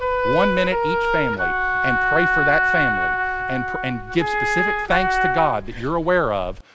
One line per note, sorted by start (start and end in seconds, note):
0.00 0.70 B4
0.71 1.37 A#4
1.37 4.16 F#4
4.19 4.88 G#4
4.88 5.58 F#4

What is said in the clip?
one minute each family, and pray for that family and, and give specific thanks to God that you're aware of